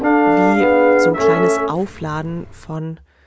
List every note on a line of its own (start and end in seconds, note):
0.00 1.15 D4
0.00 0.58 D4
0.00 0.57 A4
0.00 1.13 F5
0.58 1.15 B3
0.58 1.16 G#4
1.13 1.76 A3
1.13 1.74 C#4
1.13 1.73 A4
1.13 1.70 E5